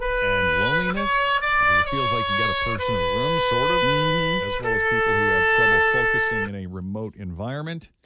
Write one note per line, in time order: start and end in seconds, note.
0.00 0.92 B4
0.95 1.41 C#5
1.41 1.85 D5
1.85 2.78 C#5
2.78 4.63 B4
4.63 6.48 A4